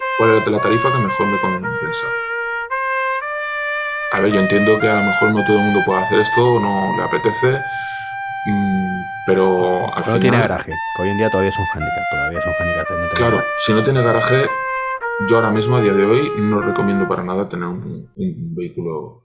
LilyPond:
\new Staff \with { instrumentName = "trumpet" } { \time 4/4 \tempo 4 = 112 c''4 cis''4 c''4 ais'4~ | ais'4 c''4 d''2 | dis''4 f''4 g''4 a''4 | ais''2 g''2~ |
g''1 | a''2 f''4 dis''4 | d''2 dis''4 c''4 | ais'4 gis'2 f'4 | }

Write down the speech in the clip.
¿cuál es la tarifa que mejor me compensa? A ver, yo entiendo que a lo mejor no todo el mundo puede hacer esto, no le apetece, mm, pero al Pero no tiene final, garaje, que hoy en día todavía es un hándicap. Todavía es un hándicap no claro, garaje. si no tiene garaje, yo ahora mismo, a día de hoy, no recomiendo para nada tener un, un vehículo